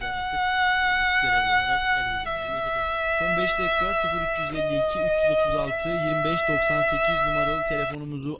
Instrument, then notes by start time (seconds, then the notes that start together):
violin
0.00 F#5
2.25 E5
4.54 D#5
5.66 E5